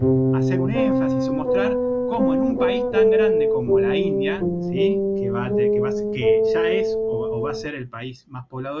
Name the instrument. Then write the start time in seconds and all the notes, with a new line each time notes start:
tuba
0.00 C3
0.74 C4
1.45 B3
2.17 C4
2.57 B3
2.92 A3
3.66 G3
4.40 F3
4.76 G3
5.48 G#3
6.20 A3